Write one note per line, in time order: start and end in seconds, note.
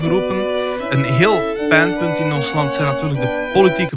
0.00 0.79 B3
0.00 0.78 F#4
0.00 1.19 B4
0.00 0.78 D5
0.79 1.57 C#4
0.79 1.58 E4
0.79 1.55 E5
1.20 1.95 A4
1.55 2.33 D4
1.55 2.34 D4
1.55 3.11 F#5
1.95 2.34 B4
2.33 3.11 A#3
2.33 3.11 C#4
2.33 3.12 C#5
3.11 3.53 B3
3.11 3.49 D4
3.11 3.89 B4
3.11 3.89 G5
3.49 3.89 C#4
3.49 3.88 E4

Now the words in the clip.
geroepen. Een heel pijnpunt in ons land zijn natuurlijk de politieke